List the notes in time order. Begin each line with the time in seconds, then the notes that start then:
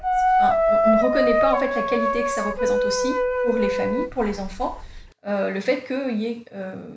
0.00 F#5
0.50 E5
1.02 D#5
1.53 C#5
2.56 B4